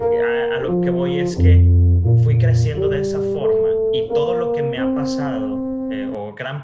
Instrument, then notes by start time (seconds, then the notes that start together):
tuba
0.00 A#3
0.67 F3
1.36 F2
2.04 A#2
2.75 G3
3.40 A3
4.09 A#3
4.77 C4